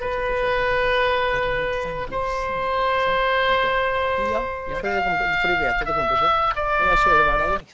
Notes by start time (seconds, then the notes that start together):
0.00 B4
2.11 C5
4.83 F5
5.85 E5
6.55 D5